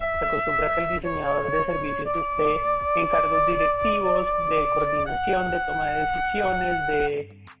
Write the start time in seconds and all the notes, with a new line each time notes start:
0.00 E5
1.03 C#5
2.04 D5
5.05 F#5